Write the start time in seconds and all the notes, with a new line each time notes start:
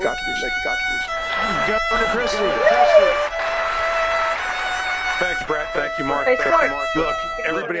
0.00 F#5
1.08 E5
2.20 D5
3.30 E5
4.37 F#5
5.47 E5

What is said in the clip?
a contribution. Make a contribution. Governor Christie. Thank you, Bret. Thank you, Mark. Thank you, Mark. Look, everybody